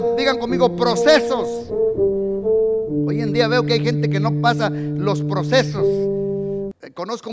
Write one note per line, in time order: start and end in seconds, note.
0.00 0.48 A#3
0.49 0.93 F3
0.93 1.65 A#3
1.70 1.94 A3
1.96 2.42 G3
2.42 2.88 A3
2.88 5.76 D3
5.77 6.71 G3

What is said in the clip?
digan conmigo, procesos. Hoy en día veo que hay gente que no pasa los procesos. Conozco